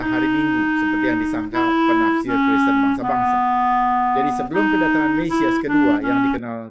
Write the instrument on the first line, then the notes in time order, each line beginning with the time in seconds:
clarinet
0.00 D#4
1.51 E4
2.24 C#4
3.00 B3
4.51 D#4
5.26 E4
5.65 D4
5.99 C#4